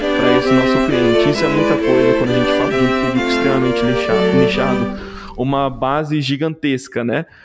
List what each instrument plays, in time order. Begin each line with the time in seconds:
0.00 cello B3, viola D4, violin G4 D5
0.42 viola C4, cello C4, violin E5
0.90 cello B3, viola F4, violin G#4 D5
1.12 cello A3, violin A4
1.33 cello G#3, viola E4, violin B4 E5
1.57 violin D5
1.79 cello A3, violin A4 C5
2.25 cello B3, viola D4, violin G4 D5
2.70 cello C4, viola C4, violin E5
3.15 cello A3, violin F4 F5
3.60 viola A#3, cello A#3, violin D5
3.85 violin G4
4.06 cello F#3, viola A3, violin A4
4.51 cello G3, viola B3, violin G4